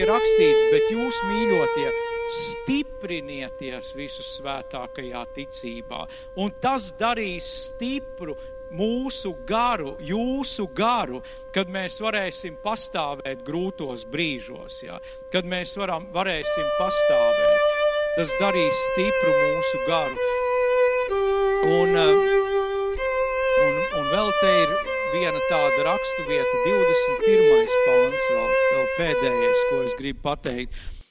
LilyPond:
\new Staff \with { instrumentName = "violin" } { \time 4/4 \tempo 4 = 64 a'4 ais'2 c''4~ | c''1~ | c''1~ | c''1~ |
c''4. d''2 c''8~ | c''4. b'4 g'4.~ | g'8 c''4 d''4 c''4. | b'4 a'8 b'8 c''4 b'4 | }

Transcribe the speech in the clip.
ir rakstīts, bet jūs mīļotie, stiprinieties visu svētākajā ticībā. Un tas darīs stipru mūsu garu, jūsu garu, kad mēs varēsim pastāvēt grūtos brīžos, jā, kad mēs varam, varēsim pastāvēt. Tas darīs stipru mūsu garu. Un, eh, un, un vēl te ir viena tāda rakstuvieta, 21. pāns, vēl, vēl pēdējais, ko es gribu pateikt